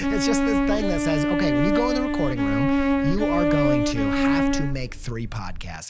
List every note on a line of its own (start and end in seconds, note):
0.00 0.79 C#4
0.80 2.36 D4
2.36 3.15 C#4
3.18 3.94 D4
3.94 4.73 C#4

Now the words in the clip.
It's just this thing that says, okay, when you go in the recording room, you are going to have to make three podcasts.